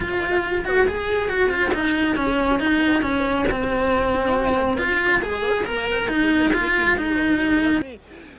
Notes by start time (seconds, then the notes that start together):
0.00 F4
0.64 F#4
0.87 G#4
1.29 F#4
1.49 F4
1.74 D#4
2.16 C#4
2.59 D#4
3.01 C#4
3.51 C4
4.77 F4
5.22 G#4
5.65 A#4
6.08 D#4
6.53 F4
6.97 D#4